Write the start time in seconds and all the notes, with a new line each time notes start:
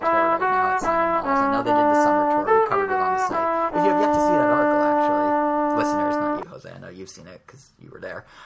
0.02 E4
0.40 F#4
0.84 E4
1.24 C#4
1.65 D4
2.46 A4
2.70 G4
2.89 F#4
3.32 E4
3.72 D4